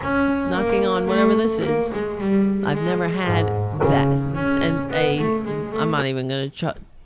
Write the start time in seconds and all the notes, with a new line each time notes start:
0.02 C#4
0.54 A#3
1.07 A3
1.64 A#3
1.93 G#3
2.20 G3
2.74 G#3
3.27 G#2
3.83 C#3
4.34 C#4
4.90 B3
5.18 A3
5.44 G#3
5.71 A3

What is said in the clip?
knocking on whatever this is. I've never had that, and a, I'm not even gonna, ch-